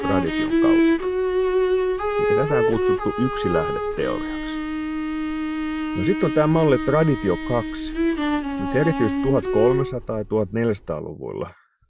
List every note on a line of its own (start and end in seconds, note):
0.00 0.25 C#4
0.27 0.49 D#4
0.49 0.99 E4
0.99 1.98 F#4
1.99 2.48 G#4
2.48 2.73 A4
2.73 2.98 F#4
2.98 3.97 G#4
3.98 7.95 D#4
7.95 8.17 E4
8.17 8.41 D4
8.41 9.41 C#4
9.43 9.92 F#4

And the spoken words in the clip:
tradition kautta. Eli tätä on kutsuttu yksi lähde teoriaksi. No sitten on tämä malli traditio 2. Nyt erityisesti 1300- ja 1400-luvulla